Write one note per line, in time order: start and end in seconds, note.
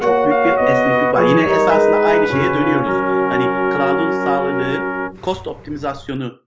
0.00 0.57 A#3
0.00 1.15 F#4
0.00 0.86 C#5
0.00 0.29 F#5
0.30 0.57 F5
0.57 1.15 B3
0.57 1.14 D#5
0.86 1.44 B4
1.15 1.44 F3
1.15 1.45 G#4
1.15 1.70 C#5
1.44 1.71 G3
1.44 2.29 D#4
1.44 1.99 A#4
1.70 2.28 G#3
1.70 2.84 B4
1.99 2.28 G#4
2.29 2.86 C#3
2.29 5.14 C#4
2.29 2.57 F#4
2.60 2.87 F4
2.85 5.14 F#3
2.85 5.16 F#4
2.85 5.14 A#4